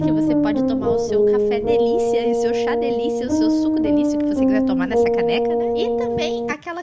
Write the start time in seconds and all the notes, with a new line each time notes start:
0.00 D#4
0.27 D4
0.54 C4
0.83 A#3
1.08 G#3
1.63 A#3
3.28 D#4
3.83 D4
4.35 C4
4.90 A#3